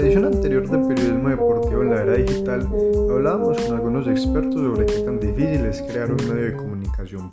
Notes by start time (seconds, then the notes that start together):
0.00 G3
0.69 C4
1.37 A#3
1.70 G#3
1.85 A#3
2.02 G3
2.71 G#3
3.37 A#3
4.05 C4
4.72 G#3
5.38 C#4
6.06 C#3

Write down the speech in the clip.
edición anterior de Periodismo Deportivo en la Era Digital, hablábamos con algunos expertos sobre qué tan difícil es crear un medio de comunicación